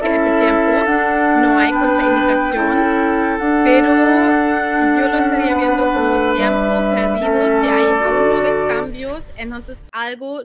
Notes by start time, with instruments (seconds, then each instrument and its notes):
0.00 bassoon C#4, clarinet E4, oboe A4, flute E5
0.86 clarinet D4, bassoon D4, flute F#5
1.70 bassoon B3, oboe B4, flute G5
2.54 bassoon C#4, clarinet E4, oboe A4
3.38 bassoon D4, clarinet D4, flute F#5
5.10 bassoon C#4
5.48 bassoon B3, oboe B4
5.93 bassoon A3
6.36 bassoon G3, flute E5
7.19 bassoon A3, clarinet C#4, oboe A4
7.61 flute D5
7.99 bassoon D3, clarinet F#4